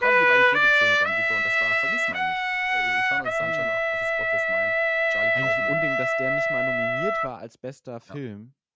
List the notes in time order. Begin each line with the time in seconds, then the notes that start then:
0.01 B4
0.54 D5
1.05 E5
2.14 F#5
3.24 E5